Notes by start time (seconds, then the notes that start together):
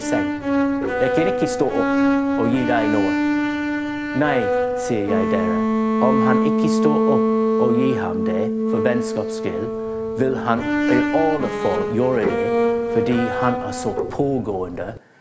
0.00 D4
0.40 C#4
0.87 B3
1.69 C#4
2.54 D4
4.23 B3
5.07 A3
10.59 D4
11.39 G#3
12.27 A#3
13.13 B3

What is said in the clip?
seng. Jeg kan ikke stå opp og gi deg noe. Nei, sier jeg dere, om han ikke står opp og gir ham det for vennskaps skyld, vil han i alle fall gjøre det fordi han er så pågående